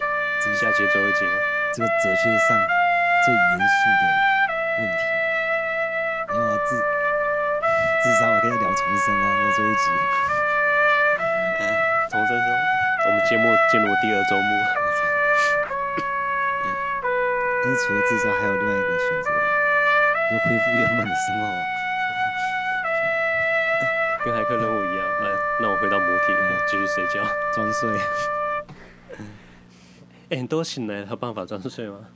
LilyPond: \new Staff \with { instrumentName = "trumpet" } { \time 4/4 \tempo 4 = 67 d''2 e''4 f''4 | g''4 e''2 d''4~ | d''8 e''4 cis''2 d''8~ | d''8 e''4 fis''4 e''4 fis''8~ |
fis''8 d''4 cis''4. b'4~ | b'4. d''4 e''4 fis''8~ | fis''4. e''4. d''4~ | d''1 | }